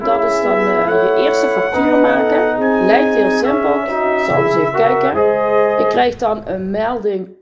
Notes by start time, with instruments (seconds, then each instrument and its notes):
0.00 tuba C#4, trombone E4, horn G#4, trumpet E5
0.42 tuba B3
0.85 tuba A3, horn C#5, trumpet F#5
1.72 tuba B3, trombone D#4, horn B4
2.15 horn A4
2.55 tuba C4, horn G#4, trumpet G#5
3.43 trombone C#4, tuba C#4, trumpet E5
3.87 trombone D#4, horn F#4
4.29 tuba C#3, trombone E4, horn G#4
4.74 trombone F#4, horn A#4
5.12 tuba G#3, trombone G#4, horn C5, trumpet D#5